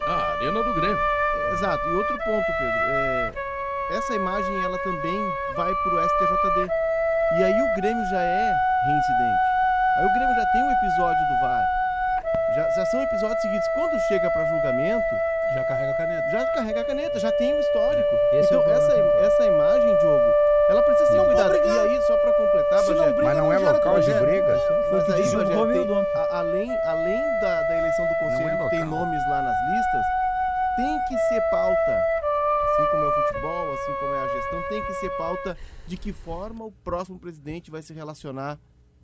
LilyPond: \new Staff \with { instrumentName = "flute" } { \time 4/4 \tempo 4 = 54 d''2 e''4 cis''4~ | cis''4 d''4 e''4 fis''4~ | fis''2. e''4~ | e''2. d''4~ |
d''1~ | d''1 | e''2 fis''2 | e''4 d''4 cis''2 | }